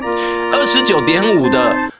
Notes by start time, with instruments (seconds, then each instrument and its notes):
0.00 tuba A#3, clarinet F4, trumpet D5 A#5
1.40 tuba C4, clarinet D#4, trumpet C5 A5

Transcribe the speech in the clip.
二十九点五的